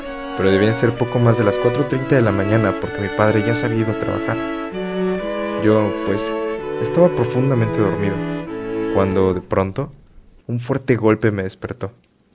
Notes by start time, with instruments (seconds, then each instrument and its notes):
0.00 cello A#3, viola C#4, violin C#5 F#5
0.94 cello B3, viola F#4, violin B4 D5
1.88 cello C#4, viola E4, violin E5
2.37 violin A4
2.81 viola D4, cello D4, violin F#5
3.76 cello C#4, viola E4, violin E5
4.71 cello F#3, viola F#4, violin D5
5.18 cello G#3, viola E4, violin B4
5.64 cello A3, violin C#5
6.11 violin A4
6.58 cello D3, viola F#4, violin B4
7.51 cello E3, viola E4, violin G#4
7.99 viola D4
8.44 cello A2, viola C#4, violin E4 A4